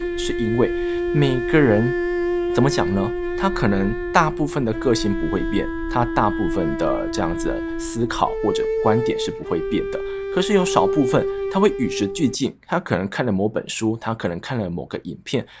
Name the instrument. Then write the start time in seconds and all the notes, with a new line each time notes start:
viola
0.00 F4
4.71 E4
8.24 A4
9.44 G4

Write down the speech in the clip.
是因为每个人怎么讲呢？他可能大部分的个性不会变，他大部分的这样子的思考或者观点是不会变的。可是有少部分他会与时俱进，他可能看了某本书，他可能看了某个影片，